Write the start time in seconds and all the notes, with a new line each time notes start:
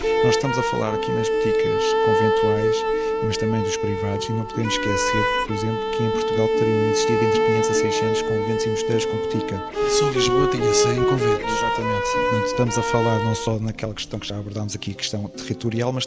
0.02 A4
0.43 A#4
0.84 A4
4.63 B4
5.48 A4
9.74 G#4
10.15 F#4
10.59 G#4
10.97 F#4
11.18 G#4
11.42 A#4
11.81 B4
12.66 A#4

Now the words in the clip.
Nós estamos a falar aqui nas boticas conventuais, mas também dos privados, e não podemos esquecer, por exemplo, que em Portugal teriam existido entre 500 a 600 conventos e mosteiros com botica. Só Lisboa tinha 100 conventos. Exatamente. Portanto, estamos a falar não só naquela questão que já abordámos aqui, questão territorial, mas